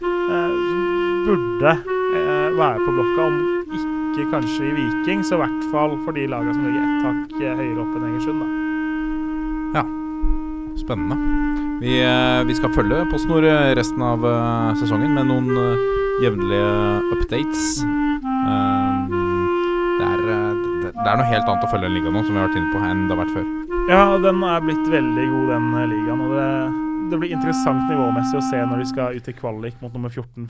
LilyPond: \new Staff \with { instrumentName = "clarinet" } { \time 4/4 \tempo 4 = 66 f'2 fis'4 f'4 | dis'2. d'4 | dis'1 | d'4 dis'2. |
d'4 g'4 f'4 dis'8 d'8 | c'4 f'2 ais4 | dis'2 f'4 dis'4~ | dis'2 c'2 | }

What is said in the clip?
eh, som burde eh, være på blokka, om ikke kanskje i Viking, så i hvert fall for de lagene som ligger ett hakk eh, høyere opp enn Egersund. da. Ja. Spennende. Vi, eh, vi skal følge PostNord eh, resten av eh, sesongen med noen jevnlige updates. Um, det, er, det, det er noe helt annet å følge en liga nå, som vi har vært inne på, enn det har vært før. Ja, den er blitt veldig god, den eh, ligaen. Og det, det blir interessant nivåmessig å se når de skal ut i kvalik mot nummer 14